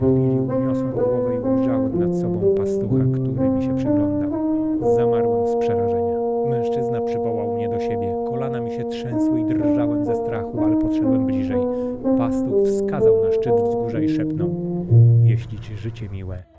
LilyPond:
\new Staff \with { instrumentName = "tuba" } { \time 4/4 \tempo 4 = 125 c4 c'4 b4 c'4 | f4 g4 c4 c'4 | d'4 dis'4 ais2~ | ais1~ |
ais2. dis'4 | d'4 ais4 dis'4 c'4 | b4 c'4 g4 a4 | ais4 dis4 f4 ais,4 | }